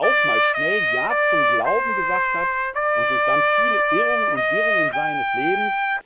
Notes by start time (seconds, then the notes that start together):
0.02 D5
0.54 D#5
1.09 D5
1.65 C5
2.74 D5
4.35 D#5
4.92 G5